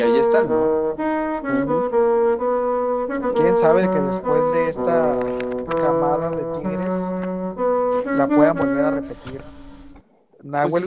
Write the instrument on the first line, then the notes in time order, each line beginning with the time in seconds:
bassoon
0.00 A#3
0.46 D#3
0.97 D#4
1.42 C#4
1.66 B3
1.90 A#3
2.37 B3
3.08 C#4
3.21 B3
3.33 A#3
3.80 F#3
4.22 B3
4.74 B2
5.66 E3
6.62 F#3
7.55 B3
8.04 C#4
8.28 D4
8.54 C#4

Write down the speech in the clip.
ahí están, ¿no? ¿Quién sabe que después de esta camada de tigres la puedan volver a repetir? Nahuel